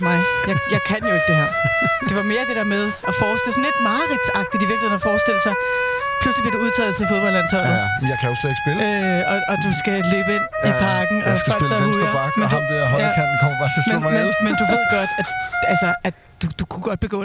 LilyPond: \new Staff \with { instrumentName = "trumpet" } { \time 4/4 \tempo 4 = 120 b'4 cis''4 dis''4 e''4 | cis''2 b'4 cis''4 | b'4 cis''4 d''4 b'4 | cis''4 b'4 e''4 fis''4 |
gis''2 fis''4 gis''8 fis''8 | e''4 dis''2 cis''4~ | cis''4 dis''4 f''4 fis''4 | dis''4 f''4 gis''8 fis''8 f''4 | }